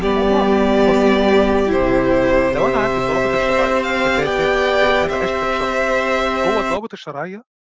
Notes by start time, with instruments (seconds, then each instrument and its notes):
0.00 cello G3, viola B3, violin G4 D5
1.67 cello C3, viola E4, violin C5
2.52 viola G4, violin C5 E5
3.40 cello C4
3.82 violin F5
4.23 cello B3, violin D5 G5
5.08 cello C4, violin C5 E5